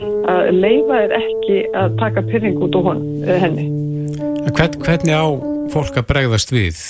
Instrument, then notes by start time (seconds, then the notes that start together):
tuba
0.00 G#3
0.61 A3
1.79 A2
2.43 D3
4.18 D4
4.80 C#4
5.40 D4
5.69 C#4